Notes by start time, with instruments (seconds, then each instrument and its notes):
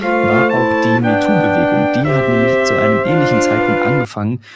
0.00 double bass A3, clarinet F4, horn C5, trumpet F5
0.49 clarinet E4, trumpet A5
1.00 double bass B3, clarinet D4, horn D5, trumpet G5
2.04 double bass C4, clarinet G4, horn C5, trumpet E5
3.04 double bass D4, clarinet F4, trumpet F5
3.57 horn B4